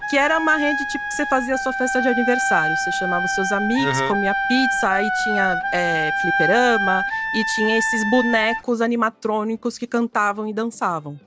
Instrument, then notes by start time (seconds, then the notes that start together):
clarinet
0.00 G#5
1.50 G5
3.74 A#5
4.11 G5
4.87 F#5
5.62 G5
7.10 A5